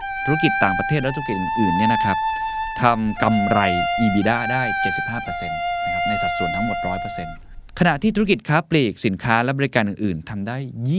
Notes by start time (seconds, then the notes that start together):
0.00 G5
1.05 A5
3.16 F5
4.20 G5
5.25 F5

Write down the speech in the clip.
ธุรกิจต่างประเทศและธุรกิจอื่นๆเนี่ยนะครับทำกำไร EBITDA ได้ 75% นะครับในสัดส่วนทั้งหมด 100%ขณะที่ธุรกิจค้าปลีกสินค้าและบริการอื่น ๆทำได้